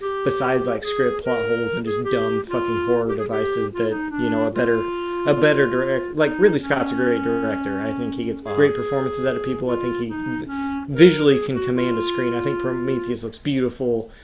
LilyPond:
\new Staff \with { instrumentName = "clarinet" } { \time 4/4 \tempo 4 = 146 g'2 gis'4 ais'4~ | ais'8 gis'8 g'4 f'4. g'16 gis'16 | g'4 f'8 dis'8 d'4 f'4~ | f'2. dis'4 |
cis'1~ | cis'8 gis'2. f'8~ | f'8 dis'4 cis'4 ais'4 gis'8 | fis'8 f'2.~ f'8 | }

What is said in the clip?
besides like script plot holes and just dumb fucking horror devices, that you know a better, a better direct, like Ridley Scott's a great director. I think he gets Uh-huh. great performances out of people. I think he v- visually can command a screen. I think Prometheus looks beautiful.